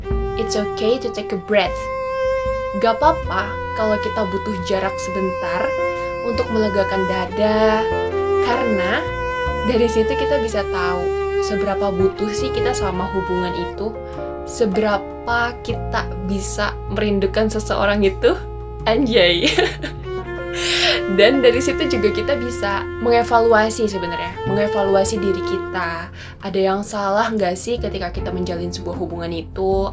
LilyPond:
\new Staff \with { instrumentName = "violin" } { \time 4/4 \tempo 4 = 74 g'2 c''2 | b'2 c''2 | b'4 a'4 g'8 c''8 b'4 | a'4 g'2 gis'4 |
ais'4 gis'2.~ | gis'1~ | gis'8. fis'16 f'2.~ | f'4. ais'8 a'4 f'4 | }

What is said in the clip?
it's okay to take a breath. Gak apa-apa kalau kita butuh jarak sebentar untuk melegakan dada, karena dari situ kita bisa tahu seberapa butuh sih kita sama hubungan itu, seberapa kita bisa merindukan seseorang itu. Anjay. dan dari situ juga kita bisa mengevaluasi sebenarnya. Mengevaluasi diri kita. Ada yang salah nggak sih ketika kita menjalin sebuah hubungan itu?